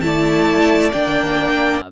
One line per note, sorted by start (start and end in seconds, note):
0.00 0.92 A3
0.00 0.91 E4
0.00 1.82 D5
0.00 0.90 A5
0.92 1.82 A#3
0.92 1.82 D4
0.92 1.82 G5